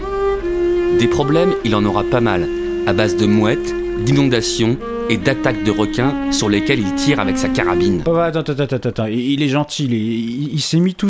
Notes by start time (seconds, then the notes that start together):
0.00 G4
0.41 F4
1.20 G4
1.61 F4
4.79 A#3
5.21 D#4
5.99 C#4
6.39 D#4
6.81 C#4
7.20 C4
7.59 F4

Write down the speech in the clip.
Des problèmes, il en aura pas mal, à base de mouettes, d'inondations et d'attaques de requins sur lesquels il tire avec sa carabine. Oh, attends, attends, attends, attends, il, il est gentil, il, il- il s'est mis tout